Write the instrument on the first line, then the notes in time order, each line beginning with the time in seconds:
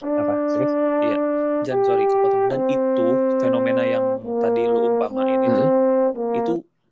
horn
0.02 D4
1.70 G4
2.51 C4
4.24 A#3
5.08 C4
6.14 A#3